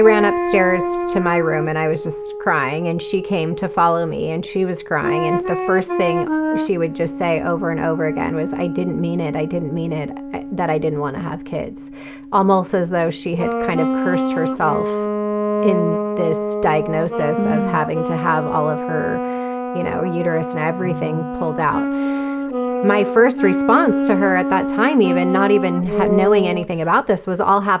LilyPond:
\new Staff \with { instrumentName = "saxophone" } { \time 4/4 \tempo 4 = 72 f'2 gis'2~ | gis'2 f'8 fis'8 f'8 dis'8 | cis'1~ | cis'1 |
ais8 c'4 gis2~ gis8~ | gis8 ais4 b2~ b8~ | b2 cis'4 b4 | cis'2 c'4 gis4 | }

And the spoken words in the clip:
ran upstairs to my room and I was just crying, and she came to follow me and she was crying. And the first thing she would just say over and over again was, I didn't mean it. I didn't mean it that I didn't want to have kids almost as though she had kind of cursed herself in this diagnosis mm. of having to have all of her, you know, uterus and everything mm-hmm. pulled out. My first response to her at that time, even not even ha- knowing anything about this, was I'll have